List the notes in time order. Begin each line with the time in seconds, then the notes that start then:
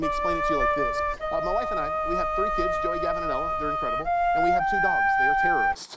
0.01 D5
1.19 D#5
4.04 F5
4.58 G5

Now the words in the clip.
me explain it to you like this. Uh, my wife and I, we have three kids Joey, Gavin, and Ella. They're incredible. And we have two dogs. They are terrorists.